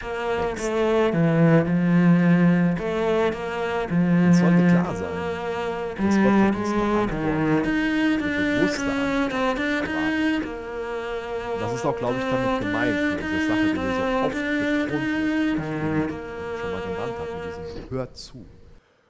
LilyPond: \new Staff \with { instrumentName = "cello" } { \time 4/4 \tempo 4 = 108 ais4 a4 e4 f4~ | f4 a4 ais4 f4~ | f8. ais2 g4 gis16~ | gis8. dis4 dis'4 d'4 cis'16~ |
cis'8. c'8 d'8 dis'4 ais4~ ais16~ | ais4.~ ais16 c'4 d'4 dis'16~ | dis'8. c'4 d'4 dis'4~ dis'16 | dis4 ais2. | }